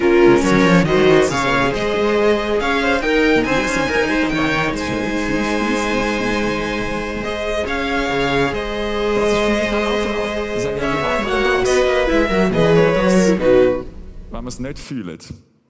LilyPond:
<<
  \new Staff \with { instrumentName = "violin" } { \time 4/4 \tempo 4 = 139 ais'4 cis''4 dis''4 f''4 | dis''2 f''4 g''4 | gis''2 g''4 gis''4~ | gis''1~ |
gis''8. dis''4 f''2 dis''16~ | dis''1~ | dis''4 e''4 fis''4 dis''4 | e''4 dis''8 cis''4. b'4 | }
  \new Staff \with { instrumentName = "viola" } { \time 4/4 f'4 ais'4 c''4 cis''4 | c''2 cis''8 c''8 ais'4 | c''4 ais'8 c''8 cis''4 c''4~ | c''1~ |
c''4.~ c''16 cis''2 c''16~ | c''1~ | c''4 cis''2 b'4~ | b'8 ais'8 b'4. ais'8 fis'4 | }
  \new Staff \with { instrumentName = "viola" } { \time 4/4 cis'2 fis'4 gis'4~ | gis'2. dis'4~ | dis'1~ | dis'1~ |
dis'8. gis'2.~ gis'16~ | gis'1~ | gis'2 fis'2 | e'8 fis'8 gis'4 fis'8. e'16 dis'4 | }
  \new Staff \with { instrumentName = "cello" } { \time 4/4 ais8 gis8 fis8 f8 dis4 cis4 | gis2 cis'4 dis'4 | c'8 cis'8 dis'4 dis4 gis4~ | gis1~ |
gis4.~ gis16 cis'4 cis4 gis16~ | gis1~ | gis4 cis'8 b8 ais4 b8 ais8 | gis8 fis8 e4 fis4 b,4 | }
>>